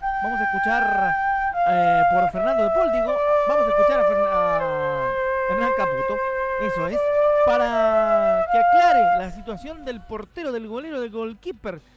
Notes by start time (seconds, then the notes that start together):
0.00 G5
1.53 F5
2.33 E5
3.07 D5
4.59 C5
6.91 D5
7.70 E5
8.46 F5